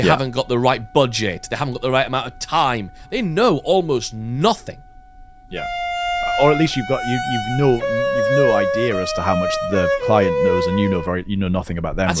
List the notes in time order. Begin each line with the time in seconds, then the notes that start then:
0.00 F#5
5.56 F5
6.70 F#5
7.80 C#5
8.90 D#5
9.73 C#5
10.00 B4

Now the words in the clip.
Yeah. haven't got the right budget. They haven't got the right amount of time. They know almost nothing. Uh, Or at least you've got you you've no you've no idea as to how much the client knows, and you know very you know nothing about them. That's